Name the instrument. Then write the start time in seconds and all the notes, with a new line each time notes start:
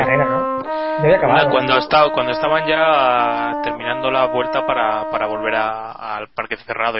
trombone
0.01 C4
0.64 D#4
1.25 D4
1.91 D#4
3.16 D4
3.79 D#4